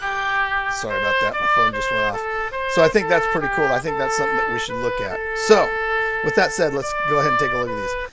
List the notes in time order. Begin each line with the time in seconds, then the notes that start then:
0.00 G4
0.89 C5
1.32 D5
1.72 C5
2.13 A4
2.51 C5
2.99 A4
3.39 G4
3.86 A4
4.68 B4
5.09 A4
6.81 D5
7.65 B4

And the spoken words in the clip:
Sorry about that. My phone just went off. So I think that's pretty cool. I think that's something that we should look at. So, with that said, let's go ahead and take a look at these.